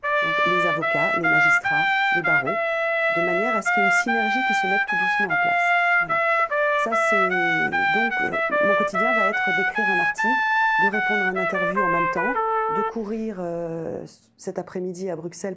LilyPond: \new Staff \with { instrumentName = "trumpet" } { \time 4/4 \tempo 4 = 148 d''2 e''4 f''4 | g''4. f''8 e''2~ | e''4 f''4 g''2 | gis''4 f''2 e''4 |
d''4 e''4 fis''4 g''4 | fis''8 e''8 d''4 e''4 fis''4 | gis''4 a''2 fis''4 | e''8 d''8 c''4 b'8 a'4. | }